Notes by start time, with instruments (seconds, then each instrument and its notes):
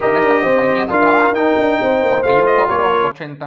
0.00 tuba D#4, trombone G4, horn A#4, trumpet D#5
0.22 tuba D4
0.43 tuba C4, horn C5
0.89 tuba D4, trombone F4, horn A#4, trumpet F5
1.31 tuba D#4, trombone D#4, trumpet G5
1.57 tuba D4
1.81 tuba C4, horn C5
2.02 tuba A#3
2.22 tuba A3, trombone F4, trumpet F5
2.46 trumpet D#5
2.67 tuba A#3, horn A#4, trumpet C#5